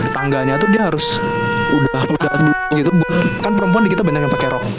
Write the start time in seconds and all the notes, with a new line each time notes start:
0.00 A4
0.15 G4
0.29 A4
0.97 A#4
2.19 F#4
2.82 B4
3.40 A#4
4.03 B4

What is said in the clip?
tangganya tuh dia harus udah udah gitu. Buat kan perempuan di kita banyak yang pakai rok.